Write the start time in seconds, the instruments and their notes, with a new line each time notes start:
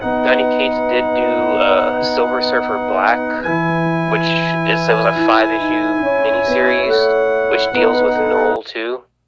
0.00 tuba B3, trombone D#4, horn B4, trumpet F#5
3.42 tuba E3, trombone E4, trumpet G#5
5.16 tuba E4
5.58 tuba D#4
5.99 tuba C#4, horn C#5
6.47 tuba B3
6.85 tuba A3, trumpet F#5
7.72 tuba B3, trombone D#4, horn B4
8.16 horn A4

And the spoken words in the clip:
Donny Cates did do uh, Silver Surfer Black, which is it was a five issue miniseries which deals with Knull too.